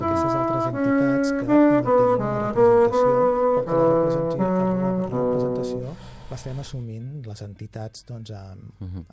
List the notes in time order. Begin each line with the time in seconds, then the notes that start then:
0.00 E4
0.72 C#4
1.47 D4
1.84 B3
2.17 G#3
2.54 A#3
2.89 B3
3.66 E3
4.37 F#3
5.08 B2